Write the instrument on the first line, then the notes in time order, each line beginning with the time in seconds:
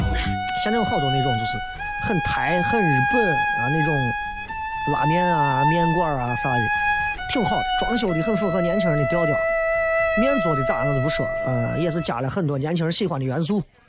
violin
0.00 F#5
1.78 G#5
4.48 A5
6.27 G#5
7.17 F#5
8.08 E5